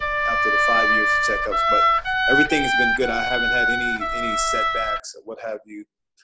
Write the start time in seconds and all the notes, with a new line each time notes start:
0.00 D5
1.50 E5
2.04 F#5
2.48 G5
3.01 F#5
4.00 E5